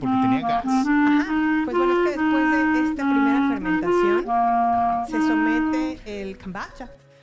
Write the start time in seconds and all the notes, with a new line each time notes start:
0.00 C4
0.40 A#3
0.63 C4
0.83 D4
1.24 D#4
1.70 F4
2.12 D#4
2.95 C#4
3.61 D#4
3.82 F4
4.23 A#3
5.08 D#4